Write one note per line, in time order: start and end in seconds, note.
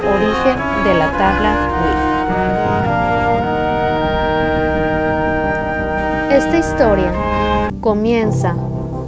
0.00 0.57 C4
0.00 0.29 G#4
0.00 0.57 D#5
0.00 1.70 G#5
0.30 0.57 F#4
0.57 1.14 C#4
0.57 0.85 E4
0.57 1.12 C#5
0.85 1.12 D#4
1.12 1.69 D4
1.12 2.26 F4
1.12 1.41 B4
1.42 7.12 A#4
1.69 2.27 D#4
1.69 2.85 F#5
2.27 2.55 F#3
2.27 2.85 D#4
2.55 2.83 G#3
2.85 3.42 A#3
2.85 3.42 D4
2.85 3.41 F5
3.41 5.98 D#3
3.41 7.70 D#4
3.41 3.98 F#5
3.98 7.13 G5
5.98 6.55 D#4
6.55 7.12 D#3
7.12 7.70 G#3
7.12 7.69 C5
7.12 7.70 G#5